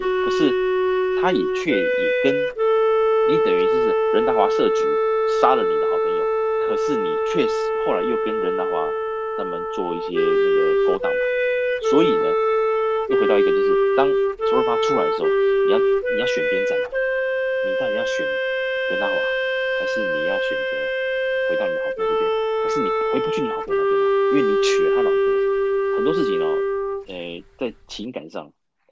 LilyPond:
\new Staff \with { instrumentName = "clarinet" } { \time 4/4 \tempo 4 = 71 fis'2 b'4 a'4~ | a'1~ | a'1 | g'4 b'4 a'4. g'8~ |
g'4 a'4 g'4 b'4 | c''1~ | c''2 a'2 | g'1 | }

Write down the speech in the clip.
可是他也却也跟你等于就是任达华设局杀了你的好朋友，可是你确实后来又跟任达华他们做一些那个勾当嘛，所以呢，又回到一个就是当周润发出来的时候，你要你要选边站嘛，你到底要选任达华，还是你要选择回到你的好朋友这边？可是你回不去你好朋友那边啊，因为你娶了他老婆，很多事情哦，诶、呃，在情感上，